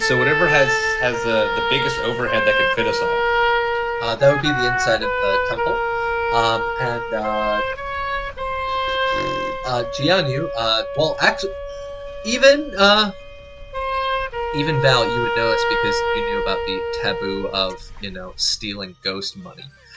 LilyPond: \new Staff \with { instrumentName = "oboe" } { \time 4/4 \tempo 4 = 108 a'2 ais'2 | c''4 ais'2~ ais'8 gis'8 | fis'4 b'4 ais'2~ | ais'4 c''4 cis''4 c''4~ |
c''4. cis''2~ cis''8~ | cis''1~ | cis''8. c''4 ais'2~ ais'16~ | ais'1 | }